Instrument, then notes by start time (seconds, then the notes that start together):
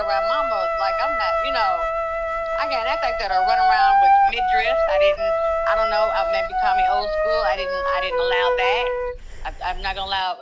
flute
0.00 E5
3.26 F#5
3.77 G5
4.35 F#5
4.63 E5
4.88 D5
5.16 E5
6.49 F#5
7.01 D#5
7.55 C#5
8.09 B4